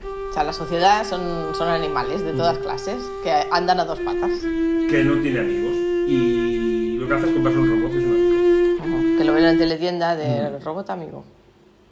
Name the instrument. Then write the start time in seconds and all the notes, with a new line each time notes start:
viola
0.02 G4
3.96 F4
4.41 E4
5.28 F4
7.06 E4
7.90 F4
8.84 E4